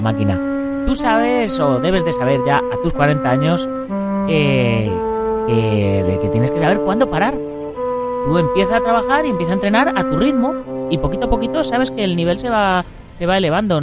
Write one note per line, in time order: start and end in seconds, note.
0.00 0.96 C#4
0.96 1.45 D4
1.45 1.92 C4
1.92 2.89 B3
2.92 3.87 C4
3.87 4.83 G3
4.83 5.78 A3
5.78 7.72 D3
7.73 9.67 B3
9.68 10.63 C4
10.63 12.57 C3